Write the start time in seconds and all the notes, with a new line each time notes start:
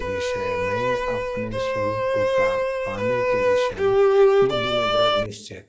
0.00 B4
1.51 C5
2.97 B4
3.77 G4
4.49 D5